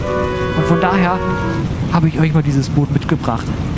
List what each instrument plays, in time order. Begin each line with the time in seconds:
0.00 bassoon B3, clarinet F#4, oboe B4, flute D5
0.30 flute C#5
0.53 bassoon E3, clarinet G4
1.07 bassoon F#3, clarinet F#4, oboe A#4
1.37 clarinet E4